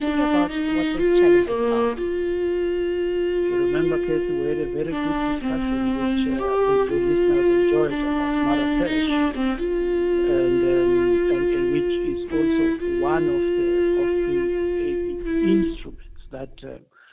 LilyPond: \new Staff \with { instrumentName = "viola" } { \time 4/4 \tempo 4 = 122 d'4 dis'4 f'4 ais4 | f'1~ | f'2 d'4 c'4~ | c'4 g'4 f'2 |
d'2 dis'8 d'8 c'8 f'8~ | f'1~ | f'4 e'4 f'2~ | f'2. e'4 | }